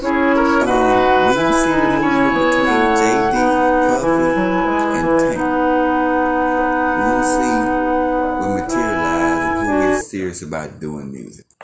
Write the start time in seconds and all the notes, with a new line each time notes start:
0.00 C#4 E4 G#4 C#5
0.35 A#4
0.65 D#4 F#4 B4 F#5
1.34 E4 G#5
1.67 D#4
2.01 C#4 C#5
2.32 B3
2.64 A3 F#5
3.31 B3 D#4 B4
4.00 E3 E4 G#5
4.35 F#3
4.65 G#3
5.01 E3
5.31 B3 D#4
5.37 F#5
8.66 E4 G#5
9.66 D4 F#4